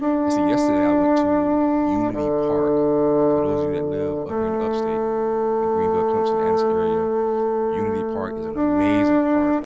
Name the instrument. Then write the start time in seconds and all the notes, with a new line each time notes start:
bassoon
0.00 D4
2.12 D3
4.28 A3
8.54 D4